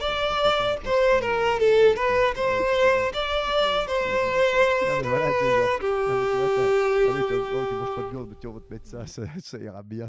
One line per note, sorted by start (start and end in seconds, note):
0.00 0.77 D5
0.85 1.21 C5
1.21 1.59 A#4
1.59 1.95 A4
1.95 2.34 B4
2.35 3.12 C5
3.13 3.87 D5
3.87 5.02 C5
5.03 5.80 B4
5.80 8.11 G4